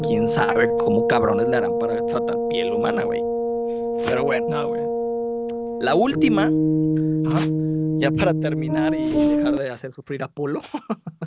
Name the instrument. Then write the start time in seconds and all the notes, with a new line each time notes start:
tuba
0.00 A#3
6.11 D#3
8.68 D#4
9.13 D4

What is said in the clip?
¿Quién sabe cómo cabrones le harán para tratar piel humana, güey? Pero bueno, No, güey. la última, Ajá. Ya para terminar y dejar de hacer sufrir a Polo,